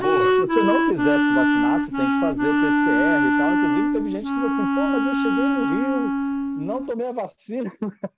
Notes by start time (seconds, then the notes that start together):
0.00 F#4
0.46 E4
0.94 D4
1.89 C#4
2.34 D4
4.20 C#4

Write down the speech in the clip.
boa. Se você não quiser se vacinar, você tem que fazer o PCR e tal. Inclusive, teve gente que falou assim, pô, mas eu cheguei no Rio, não tomei a vacina